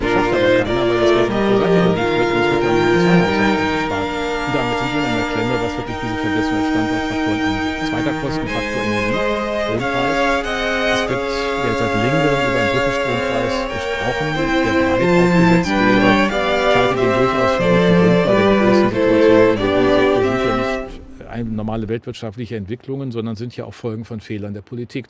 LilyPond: <<
  \new Staff \with { instrumentName = "violin" } { \time 4/4 \tempo 4 = 92 ais'8 c''8 d''4 dis''4 f''4 | g''2 f''2~ | f''4 g''2.~ | g''4 gis''4 dis''4 f''4 |
fis''4 f''2.~ | f''4 g''2 a''4 | g''4 f''4 e''4 d''4~ | d''4 c''4 d''4 e''4 | }
  \new Staff \with { instrumentName = "violin" } { \time 4/4 f'4 ais'2.~ | ais'1~ | ais'1~ | ais'4 c''2 cis''4 |
dis''4 cis''2.~ | cis''2 c''2 | b'8 cis''8 d''4 c''2 | b'4 a'4 g'2 | }
  \new Staff \with { instrumentName = "viola" } { \time 4/4 d'8 dis'8 f'4 g'4 f'4~ | f'4 dis'4 d'2~ | d'4 dis'2.~ | dis'2 gis'2~ |
gis'1~ | gis'4 ais'4 e'4 f'8 e'8 | d'4 g'2 a'4 | g'8 f'8 e'4 d'4 c'4 | }
  \new Staff \with { instrumentName = "cello" } { \time 4/4 ais,4 ais8 a8 g8 f8 dis8 d8 | dis8 f8 g8 dis8 ais2~ | ais4 dis'2. | dis4 gis2 cis'4 |
c'4 cis'2. | c'4 ais4 c'4 f4 | g4 b4 c'4 f4 | g4 a4 b4 c'4 | }
>>